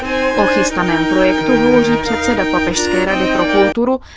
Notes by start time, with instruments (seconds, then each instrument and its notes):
0.00 cello C4, viola D#4, violin C5 G#5
0.37 cello D4
0.70 cello D#4, violin A#4 G5
1.39 cello D#3
2.05 cello D#4, violin F5
2.37 violin G5
2.73 cello D4, viola F4, violin A#5
3.07 cello C4, viola D#4, violin D#5 G5
3.38 cello A#3, violin D5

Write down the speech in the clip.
O chystaném projektu hovoří předseda Papežské rady pro kulturu